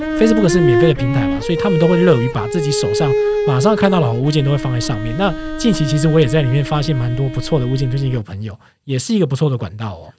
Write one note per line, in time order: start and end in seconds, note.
0.00 0.47 D#4
0.47 0.94 F4
0.96 1.40 C#4
1.40 2.34 A#4
2.34 4.21 G#4
4.24 8.22 D#4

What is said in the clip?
Facebook 是免费的平台嘛，所以他们都会乐于把自己手上马上看到的好物件都会放在上面。那近期其实我也在里面发现蛮多不错的物件，推荐给我朋友，也是一个不错的管道哦。